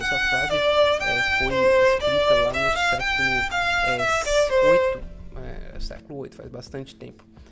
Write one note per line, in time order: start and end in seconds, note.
0.00 0.50 F#5
0.50 1.00 D5
1.00 1.49 G5
1.49 1.99 C5
2.00 2.50 D5
2.53 2.75 E5
2.75 2.99 F5
2.99 3.49 G5
3.51 3.98 F5
3.98 4.23 E5
4.25 4.49 D5
4.49 4.99 C5